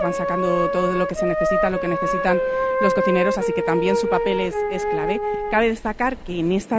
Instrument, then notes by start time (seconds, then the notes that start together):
flute
0.00 C#5
1.14 D#5
1.71 C#5
2.27 C5
3.38 A#4
4.50 G#4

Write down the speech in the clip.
van sacando todo lo que se necesita, lo que necesitan los cocineros, así que también su papel es, es clave. Cabe destacar que en esta